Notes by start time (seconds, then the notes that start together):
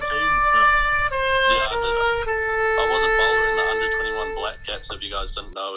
0.00 D5
1.11 C5
1.70 A#4
2.25 A4